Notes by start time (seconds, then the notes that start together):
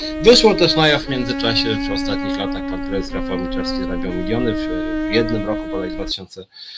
0.00 D#4
1.05 C#4
3.09 C4
4.08 D#4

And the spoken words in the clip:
Wyszło też na jaw w międzyczasie, w ostatnich latach pan prezes Rafał Miczarski zarabiał miliony, w, w jednym roku, bodaj 2000,